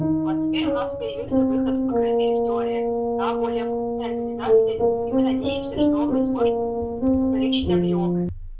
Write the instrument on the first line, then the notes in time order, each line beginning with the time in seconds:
tuba
0.00 D#4
0.63 C#4
1.31 C4
1.90 A#3
4.46 A3
4.79 A#3
5.11 C4
5.43 C#4
5.76 D4
6.10 C4
6.37 A#3
7.01 C4
7.66 F3